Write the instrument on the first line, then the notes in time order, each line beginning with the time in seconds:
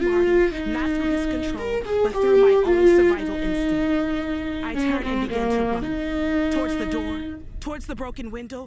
viola
0.00 F4
0.51 D#4
1.58 A#4
1.85 G#4
2.13 G4
2.65 F4
3.17 D#4
4.74 C#4
5.02 C4
5.29 A#3
5.82 D#4